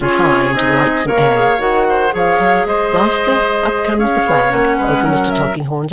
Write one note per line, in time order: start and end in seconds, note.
0.00 0.53 C#4
0.00 0.52 F4
0.00 1.07 G#4
0.00 0.54 C#5
0.53 1.06 C4
0.53 1.04 D#4
0.53 1.07 D#5
1.04 1.58 A#3
1.04 1.31 A#4
1.04 1.87 C#5
1.04 1.60 F5
1.33 1.58 G#4
1.58 2.12 D#3
1.58 2.10 F#4
1.58 2.13 F#5
1.88 2.14 C5
2.10 2.38 F3
2.10 4.48 G#4
2.10 2.67 C#5
2.17 2.66 F5
2.38 2.65 F#3
2.65 3.97 G#3
2.65 3.98 C5
2.65 3.98 D#5
3.97 4.24 C#4
3.97 4.77 C#5
3.97 4.51 F5
4.26 4.51 B3
4.48 4.78 A#3
4.48 5.54 C#4
4.48 5.30 F#5
4.77 5.05 G#3
4.77 5.04 B4
5.04 5.56 F#3
5.04 5.56 A#4
5.30 5.56 E5